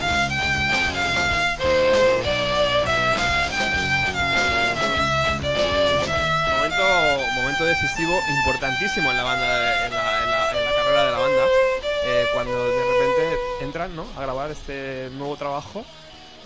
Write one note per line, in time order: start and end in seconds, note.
0.00 0.29 F5
0.29 0.93 G5
0.93 1.57 F5
1.58 2.22 C5
2.24 2.86 D5
2.86 3.17 E5
3.17 3.49 F5
3.50 4.13 G5
4.13 4.75 F5
4.75 5.38 E5
5.42 6.06 D5
6.06 6.69 E5
6.69 7.17 F5
7.18 7.96 G5
7.96 8.59 A5
8.61 9.25 G5
9.25 9.89 F5
9.90 10.53 E5
10.53 11.15 D5
11.15 11.79 C5
11.82 12.45 D5
12.45 13.73 B4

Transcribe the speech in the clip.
Momento, decisivo importantísimo en la banda, en, la, en la- en la carrera de la banda, eh, cuando de repente entran ¿no? a grabar este nuevo trabajo